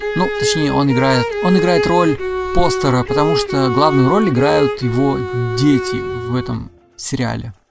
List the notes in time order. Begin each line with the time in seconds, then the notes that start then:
0.00 G#4
0.88 A#4
1.30 G#4
2.18 F#4
3.07 G#4
3.48 F#4
4.34 G#4
4.81 F#4